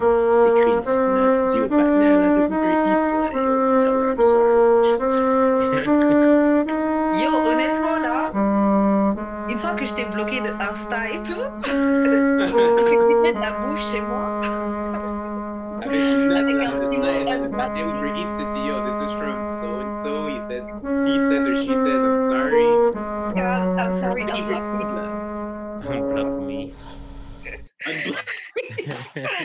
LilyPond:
\new Staff \with { instrumentName = "bassoon" } { \time 4/4 \tempo 4 = 72 ais4 c'4 d'4 dis'4 | c'4 ais4 c'4 d'4 | dis'2 g4 gis4~ | gis2 cis'4 ais4 |
gis2. cis'4 | cis4 gis2.~ | gis4 cis'4 c'4 ais8 gis8 | fis4 gis2 cis4 | }